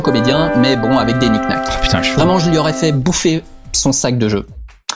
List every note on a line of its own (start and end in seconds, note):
0.00 0.75 B3
0.00 0.75 D4
0.00 3.03 G4
0.00 0.75 D5
0.75 3.03 C4
0.75 3.00 E5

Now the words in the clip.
comédien, mais bon, avec des knick-knacks. Oh, putain, chaud. Vraiment, je lui aurais fait bouffer son sac de jeu.